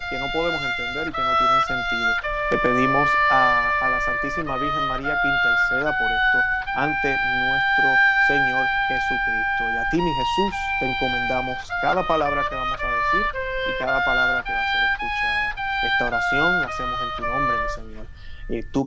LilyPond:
\new Staff \with { instrumentName = "oboe" } { \time 4/4 \tempo 4 = 108 f''2 e''4 f''4 | d''1 | dis''4 f''4. fis''4. | g''1~ |
g''2 ais''4 g''4~ | g''4 f''8 dis''8 d''8 dis''8 d''4 | c''4 f''4 g''4 gis''4 | g''4 f''4 dis''4 d''4 | }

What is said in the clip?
que no podemos entender y que no tienen sentido. Le pedimos a, la Santísima Virgen María que interceda por esto ante nuestro Señor Jesucristo. Y a ti, mi Jesús, te encomendamos cada palabra que vamos a decir y cada palabra que va a ser escuchada. Esta oración la hacemos en tu nombre, mi Señor. Eh, tú